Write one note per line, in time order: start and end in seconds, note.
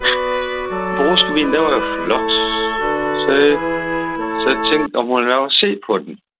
0.00 0.69 B3
0.00 1.35 F#4
0.00 0.68 B4
0.00 2.09 D5
0.69 1.39 F#3
0.69 1.39 A4
1.35 2.10 G#3
1.35 2.75 E4
1.42 2.09 B4
2.09 2.79 A3
2.09 3.48 A4
2.09 2.78 C#5
2.77 3.47 D3
2.77 3.47 F#4
2.77 4.19 B4
3.47 4.16 E3
3.47 4.86 E4
3.47 4.18 G#4
4.16 4.86 A3
4.16 4.86 A4
4.16 4.86 C#5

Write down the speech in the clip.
Brugskabinen, det var jo flot. Så, så jeg tænkte, om hun ville at se på den.